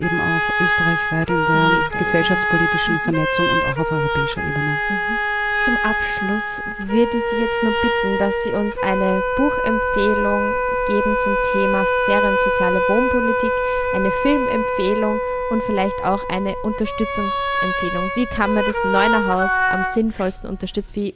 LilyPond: \new Staff \with { instrumentName = "oboe" } { \time 4/4 \tempo 4 = 96 gis'2 ais'4 gis'4~ | gis'4 c''4 ais'4 gis'4~ | gis'2. ais'4~ | ais'2 b'2~ |
b'1~ | b'1~ | b'2. cis''4~ | cis''4. b'8 ais'4 fis'4 | }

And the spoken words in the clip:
eben auch österreichweit in der gesellschaftspolitischen mhm. Vernetzung und auch auf europäischer Ebene. Mhm. Zum Abschluss würde ich Sie jetzt nur bitten, dass Sie uns eine Buchempfehlung geben zum Thema faire und soziale Wohnpolitik, eine Filmempfehlung und vielleicht auch eine Unterstützungsempfehlung. Wie kann man das Neunerhaus am sinnvollsten unterstützen? Wie,